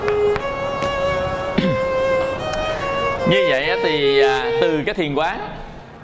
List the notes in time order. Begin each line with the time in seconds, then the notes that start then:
0.00 G#4
0.40 C#5
1.59 C5
2.38 D#5
2.79 C#5
3.18 C5
3.62 A#4
4.00 G#4
4.41 A#4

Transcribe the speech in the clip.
như vậy thì à, từ cái thiền quán